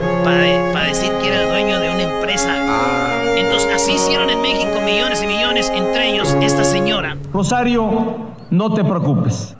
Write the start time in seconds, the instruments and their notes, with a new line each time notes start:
0.00 double bass F3, horn F4, flute G#4, violin C#5
0.76 double bass G#3, horn C4, violin D#5
2.28 horn C#4, violin F5
2.35 double bass C#4
2.73 double bass C4
3.09 double bass A#3, flute A#4
3.50 double bass G#3
3.87 double bass F#3, violin D#5
4.65 double bass G#3, flute G#4
5.45 horn C4
6.21 double bass C#3, horn F4, violin C#5